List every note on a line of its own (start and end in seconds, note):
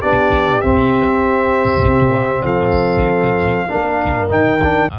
0.00 0.63 B3
0.00 0.62 D4
0.00 2.43 G4
0.00 0.60 D5
0.60 3.68 C4
0.60 1.85 C4
0.60 2.44 E5
1.86 2.43 C3
2.43 3.65 F3
2.43 3.66 A4
2.43 4.29 F5
3.68 4.30 A#3
3.68 4.28 D4
3.68 4.89 A#4
4.28 4.89 D#3
4.28 4.59 D#4
4.28 4.89 G5
4.63 4.89 D4